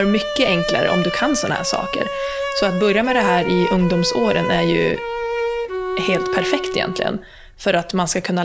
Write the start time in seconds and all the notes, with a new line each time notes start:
0.00 D5
1.52 C#5
3.03 B4
3.40 A#4
3.79 B4
4.94 A#4
5.68 F#4